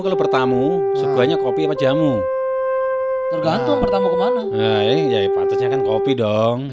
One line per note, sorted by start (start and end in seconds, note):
0.00 1.74 G4
1.74 3.51 C5
3.53 4.42 B4
4.42 6.18 G4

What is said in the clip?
kalau bertamu, Ah. suguhannya kopi apa jamu? Tergantung bertamu ke mana. Nah, ya, ya patutnya kan kopi dong.